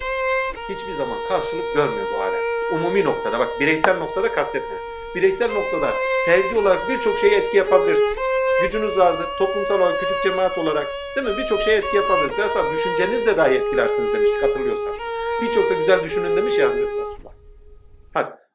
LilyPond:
\new Staff \with { instrumentName = "violin" } { \time 4/4 \tempo 4 = 112 c''4 ais'2.~ | ais'1~ | ais'2~ ais'16 c''4.~ c''16~ | c''16 ais'2 gis'4 c''8.~ |
c''16 cis''2.~ cis''8.~ | cis''4 dis''4 cis''4 ais'4~ | ais'4 gis'2. | ais'2 gis'2 | }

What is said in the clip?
hiçbir zaman karşılık görmüyor bu alemde. Umumi noktada bak bireysel noktada kastetme. Bireysel noktada ferdi olarak birçok şeye etki yapabilirsiniz. Gücünüz vardır. Toplumsal olarak küçük cemaat olarak değil mi? Birçok şeye etki yapabilirsiniz. Hatta düşüncenizle dahi etkilersiniz demiştik hatırlıyorsanız. Hiç yoksa güzel düşünün demiş ya Hazreti Resulullah. Hak.